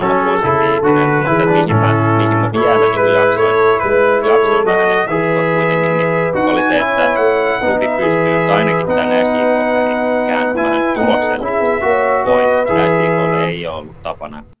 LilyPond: <<
  \new Staff \with { instrumentName = "trumpet" } { \time 4/4 \tempo 4 = 142 a'2 b'2 | a'2 cis''4 b'4 | cis''4 b'4 cis''4 dis''4 | e''2. fis''8 gis''8~ |
gis''4 fis''4. e''4.~ | e''4 fis''2.~ | fis''4 gis''4 fis''4 e''4~ | e''4 dis''4 e''2 | }
  \new Staff \with { instrumentName = "horn" } { \time 4/4 fis'8 gis'8 a'2 gis'4 | e'2 a'4 b'4 | a'4 b'4 a'2 | b'1 |
cis''2 b'2~ | b'1~ | b'2~ b'8 a'8 gis'4 | cis''4 b'2. | }
  \new Staff \with { instrumentName = "trombone" } { \time 4/4 cis'4 e'4 fis'4 e'8 d'8 | cis'2 e'2~ | e'2. fis'4 | gis'2. fis'4 |
e'2 dis'4 gis'4~ | gis'4 dis'2.~ | dis'4 e'4 dis'4 e'4 | fis'2 gis'2 | }
  \new Staff \with { instrumentName = "tuba" } { \time 4/4 fis4 cis4 d4 e4 | a,2 a4 gis4 | a4 gis4 a8 gis8 fis4 | e2. dis'4 |
cis'8 b8 a4 b4 e4~ | e4 b2.~ | b4 e'4 b4 cis'8 b8 | ais4 b4 e2 | }
>>